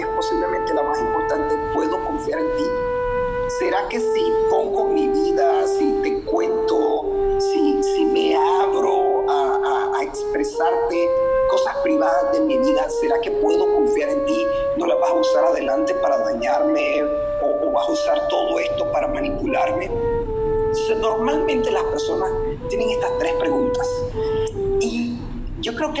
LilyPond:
\new Staff \with { instrumentName = "horn" } { \time 4/4 \tempo 4 = 77 a'2. b'4~ | b'4 a'4 g'2 | a'4 g'2.~ | g'4 gis'8 ais'8 c''4 cis''4 |
c''8 ais'8 gis'4 cis''4 c''4 | cis''4 d''2.~ | d''4 c''8 ais'8 a'2~ | a'4 b'2 a'8 g'8 | }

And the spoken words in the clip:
es posiblemente la más importante, ¿puedo confiar en ti? ¿Será que si pongo mi vida, si te cuento, si, si me abro a, expresarte cosas privadas de mi vida, ¿será que puedo confiar en ti? ¿No la vas a usar adelante para dañarme o, vas a usar todo esto para manipularme? normalmente las personas tienen estas tres preguntas. Y yo creo que